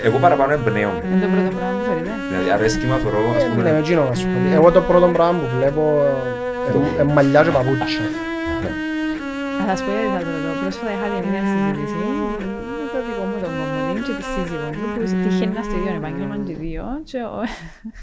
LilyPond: \new Staff \with { instrumentName = "cello" } { \time 4/4 \tempo 4 = 116 cis'4 ais4 fis4 b4 | cis'4 dis'4 e'4 ais4 | fis4 b4 ais4 b4~ | b4.~ b16 cis'4 dis'4 e'16~ |
e'8. dis'4 cis'4 c'4 cis'16~ | cis'8. ais4 g4 gis4~ gis16 | ais2 c'4 cis'8 c'8 | ais8 gis8 fis4 gis4 cis4 | }